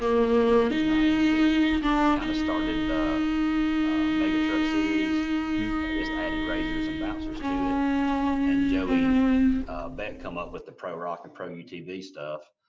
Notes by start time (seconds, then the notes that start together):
0.00 A#3
0.70 D#4
1.82 D4
2.21 D#4
7.41 C#4
8.86 C4